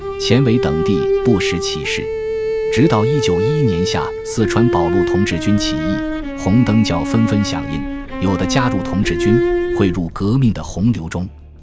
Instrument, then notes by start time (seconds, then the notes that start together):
viola
0.00 G4
1.83 A4
4.40 F4
5.31 D#4
6.22 C#4
8.09 C4
9.03 F4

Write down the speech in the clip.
前尾等地不时起事，直到一九一一年夏，四川保路同志军起义，红灯教纷纷响应，有的加入同志军。汇入革命的洪流中。